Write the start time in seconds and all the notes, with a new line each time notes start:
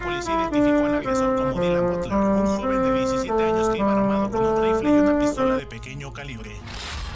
0.00 F4
0.25 E4
0.51 D4
1.03 C4
1.54 F3
2.09 G3
2.60 C4
3.27 A3
3.77 G3
4.31 A3
4.82 D4
5.36 C4